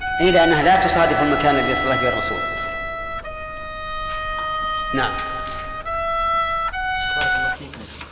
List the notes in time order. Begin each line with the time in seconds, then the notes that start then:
0.00 F#5
0.61 E5
3.23 D#5
5.84 E5
6.72 F#5